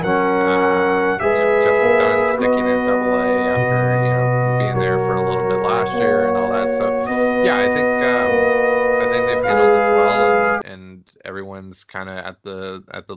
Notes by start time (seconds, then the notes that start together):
0.00 F#3 C#4 A#4 F#5
1.19 G#3 G#4 B4 E5
1.80 A#3
2.36 B3 F#4 D#5
3.55 B2
4.73 F#3 A#4 C#5
5.91 A#3 C#5
7.06 B3 B4 D#5
8.26 A#3
9.43 G#3 G#4 F5